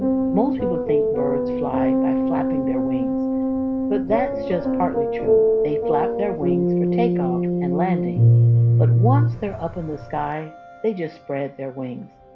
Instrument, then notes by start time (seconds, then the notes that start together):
tuba
0.00 C4
0.59 B3
0.86 A3
1.13 B3
1.72 C4
4.09 C#4
4.63 C4
4.94 A#3
5.25 A3
5.81 A#3
6.41 F3
8.16 A#2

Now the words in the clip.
Most people think birds fly by flapping their wings. But that's just partly true. They flap their wings for takeoff and landing. But once they're up in the sky, they just spread their wings